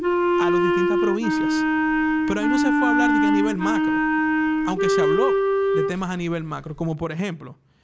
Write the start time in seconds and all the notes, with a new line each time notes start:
0.00 F4
1.19 D#4
2.38 D4
3.56 D#4
4.75 G4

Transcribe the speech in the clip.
a las distintas provincias. Pero ahí no se fue a hablar de que a nivel macro, aunque se habló de temas a nivel macro, como por ejemplo